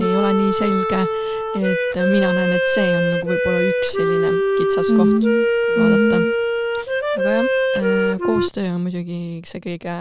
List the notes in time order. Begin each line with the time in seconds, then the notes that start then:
0.00 A4
1.61 B4
1.96 C5
3.25 B4
3.93 G4
5.21 A#4
6.86 C5
7.01 D5
7.17 C5
7.81 A#4
8.18 F4